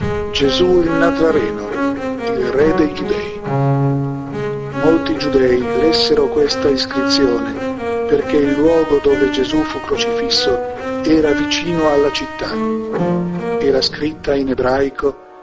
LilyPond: \new Staff \with { instrumentName = "double bass" } { \time 4/4 \tempo 4 = 139 gis4 c'4 cis'4 gis4 | cis'8 c'8 ais8 gis8 fis4 gis4 | cis2 gis4 cis'4 | c'4 ais2 c'4 |
cis'4. c'8 ais4 c'8 d'8 | dis'4 d'4 dis'4 ais4 | b4 c'4 d'4 dis'4~ | dis'4 a4 f4 ais4 | }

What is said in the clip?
Gesù il Nazareno, il re dei giudei. Molti giudei lessero questa iscrizione perché il luogo dove Gesù fu crocifisso era vicino alla città. Era scritta in ebraico,